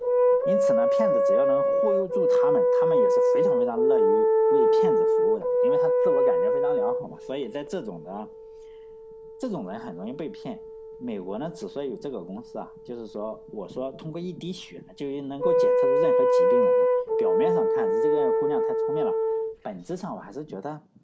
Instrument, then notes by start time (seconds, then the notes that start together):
horn
0.00 B4
0.40 C#5
2.09 B4
3.73 A4
5.41 B4
7.08 A4
15.39 B4
17.07 A4